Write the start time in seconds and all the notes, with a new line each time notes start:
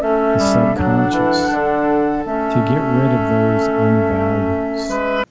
0.00 A3 C#4 A4 E5
0.37 G3
0.74 F#3 D4 F#5
1.10 E3
1.51 D3
2.25 A3 C#4 E5
4.88 G#3 B4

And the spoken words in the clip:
the subconscious to get rid of those unvalues,